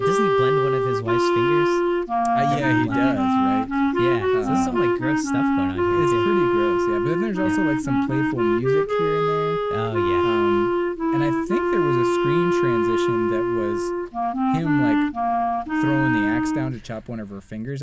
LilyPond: \new Staff \with { instrumentName = "clarinet" } { \time 4/4 \tempo 4 = 115 g'2 f'2 | ais4 dis'8 cis'8 c'4 cis'8 f'8 | fis'8 c'8 f'8 dis'8 cis'4 f'4~ | f'2 dis'4 cis'8 dis'8 |
f'8 g'8 gis'2 f'4~ | f'4 e'4 f'2~ | f'2. ais8 c'8 | d'4 ais4 dis'2 | }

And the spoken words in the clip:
Doesn't he blend one of his wife's fingers? Uh, yeah, he does, right? Yeah. So there's Uh, some like gross stuff going on here It's too. pretty gross, yeah. But then there's also like some playful music here and there. oh yeah. Um, and I think there was a screen transition that was him like throwing the axe down to chop one of her fingers.